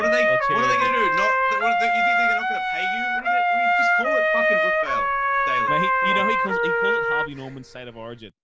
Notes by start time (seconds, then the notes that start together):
0.00 D#5
0.40 C#5
0.80 C5
1.60 F5
2.39 F#5
3.24 F5
4.04 D#5
4.86 C#5
5.67 C5
6.49 A#4